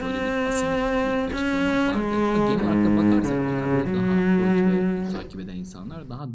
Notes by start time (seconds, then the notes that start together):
0.00 C4
1.32 C#4
1.94 G#3
2.61 G#2
3.23 C#3
3.85 F#3